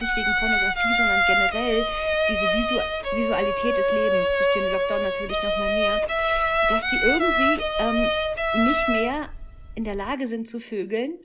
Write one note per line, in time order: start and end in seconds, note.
0.00 0.75 F#5
0.75 1.51 F5
1.51 3.03 D#5
3.03 5.29 C#5
5.29 6.04 D#5
6.08 6.81 E5
6.81 7.19 F#5
7.19 7.57 E5
7.58 8.34 D#5
8.36 9.12 E5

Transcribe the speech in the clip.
nicht wegen Pornografie, sondern generell diese Visu Visualität des Lebens, durch den Lockdown natürlich noch mal mehr, dass die irgendwie ähm, nicht mehr in der Lage sind zu vögeln.